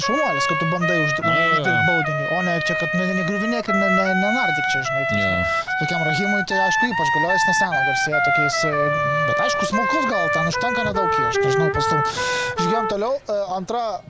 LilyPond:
\new Staff \with { instrumentName = "trumpet" } { \time 4/4 \tempo 4 = 148 cis''2 dis''4 e''4 | fis''4 dis''2.~ | dis''4 e''4 fis''2 | e''2 fis''2 |
a''4 ais''4 a''4 g''4 | f''4 e''8 d''2~ d''8 | c''4 d''4 b'4 a'4 | g'4 a'4 b'4 a'4 | }